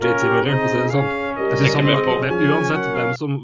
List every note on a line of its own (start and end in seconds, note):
0.00 0.44 A#3
0.00 0.47 C#4
0.00 0.20 F4
0.00 0.46 A#4
0.20 0.42 G4
0.42 0.89 C4
0.42 0.93 D#4
0.42 1.33 G#4
0.42 0.89 D#5
0.89 1.37 C#4
0.89 1.80 C#4
0.89 1.35 F5
1.35 1.80 G3
1.35 1.82 A#4
1.35 2.26 D#5
1.80 2.02 G#3
1.80 2.26 C4
1.80 2.73 G#4
2.04 2.27 F#3
2.28 2.74 F3
2.28 3.16 C#4
2.28 2.73 G#5
2.73 3.16 F#3
2.73 3.16 A#4
2.73 2.95 F#5
2.95 3.16 F5